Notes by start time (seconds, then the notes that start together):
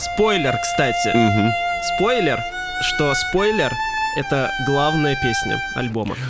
0.00 F5
2.51 F#5
3.37 A5
4.21 G5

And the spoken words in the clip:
спойлер, кстати. Мгм. Спойлер, что спойлер— это главная песня альбома.